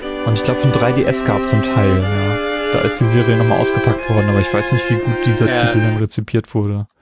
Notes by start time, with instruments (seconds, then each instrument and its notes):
0.00 cello B3, viola D4, violin G4 D5
0.97 viola C4, cello C4
1.03 violin E5
1.99 cello D4, viola G#4, violin D5 F5
2.97 cello E4, viola G4, violin C5 G5
3.97 viola F4, cello F4, violin G#5
4.99 cello D#4, violin G5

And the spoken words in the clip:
und ich glaube für ein 3DS gab es einen Teil, ja. Da ist die Serie nochmal ausgepackt worden, aber ich weiß nicht, wie gut dieser Ja. Titel denn rezipiert wurde.